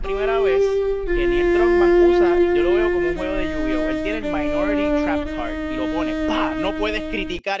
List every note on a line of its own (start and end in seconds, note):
0.03 1.07 G4
1.07 3.16 F4
3.16 4.21 D#4
4.21 5.25 D4
5.25 7.36 D#4